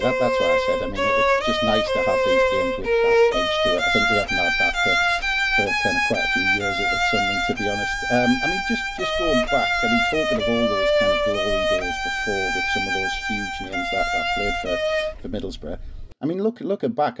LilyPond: \new Staff \with { instrumentName = "violin" } { \time 4/4 \tempo 4 = 127 c''2 cis''4 dis''4 | c''2 ais'4 dis''4 | f''4 g''4 f''4 g''4 | gis''4 g''4 f''2 |
g''2. dis''4 | f''4. dis''8 d''2 | dis''4 g''2.~ | g''4 f''2 dis''4 | }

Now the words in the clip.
That that's what I said. I mean, it's just nice to have these games with that edge to it. I think we haven't had that for for kind of quite a few years at, at Sunderland, to be honest. Um, I mean, just just going back. I mean, talking of all those kind of glory days before, with some of those huge names that that played for for Middlesbrough. I mean, look looking back.